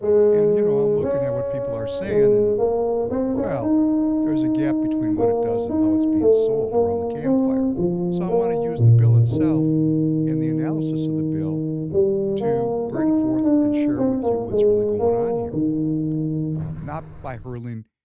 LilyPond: \new Staff \with { instrumentName = "tuba" } { \time 4/4 \tempo 4 = 116 gis2 cis'2 | gis4 ais4 c'8 cis'8 dis'4~ | dis'2 ais4 dis'4 | a4 ais4 c'4 f4 |
ais4 ais,4 dis2~ | dis2. g4 | ais4 dis'4 d'4 c'8 ais8 | gis4 ais4 dis2 | }